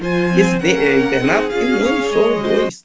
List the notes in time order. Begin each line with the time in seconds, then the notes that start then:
0.00 F3 F4 C5 G#5
0.31 C4
0.59 A#3 C#4 A#4 F#5
1.20 C4 D#4 G#4
1.49 C#4 F4 F5
1.65 F#4
1.80 G#4 C#5
2.10 G#3 D#5
2.40 F#4 C5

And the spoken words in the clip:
Residen é, internato é um ano só ou dois.